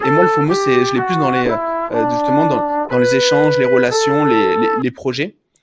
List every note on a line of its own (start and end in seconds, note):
0.00 0.46 A4
0.49 0.97 G4
0.97 1.45 F#4
1.48 1.92 E4
1.92 2.89 D4
2.90 3.87 B4
3.89 4.82 A4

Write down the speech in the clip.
Et moi, le FOMO, c'est, je l'ai plus dans les, euh, justement, dans, dans les échanges, les relations, les, les, les projets.